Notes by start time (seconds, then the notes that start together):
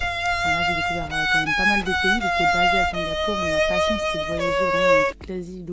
0.00 F5
1.10 F#5
1.45 G#5
1.85 F#5
2.20 F5
2.93 D#5
4.39 C#5